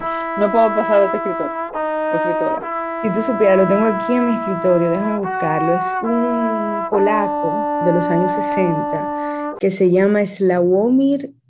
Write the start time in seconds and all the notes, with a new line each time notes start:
0.00 E4
1.74 D#4
2.61 E4
5.23 F#4
6.04 E4
6.95 D4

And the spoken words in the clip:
no puedo pasar de este escritor o escritora. Si tú supieras, lo tengo aquí en mi escritorio, déjame buscarlo. Es un polaco de los años 60 que se llama Slawomir